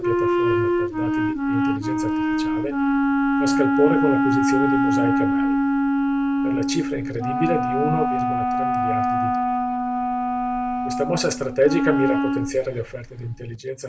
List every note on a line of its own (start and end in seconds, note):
0.00 0.90 F4
0.90 1.34 D#4
1.34 1.78 C#4
1.79 2.67 D#4
2.67 7.14 C#4
7.16 11.62 B3
11.62 12.51 C#4